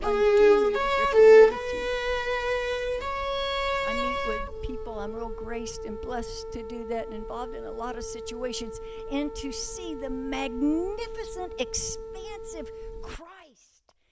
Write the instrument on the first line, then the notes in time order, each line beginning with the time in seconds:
viola
0.02 G#4
0.74 C#5
1.12 A4
1.50 B4
3.00 C#5
4.48 A4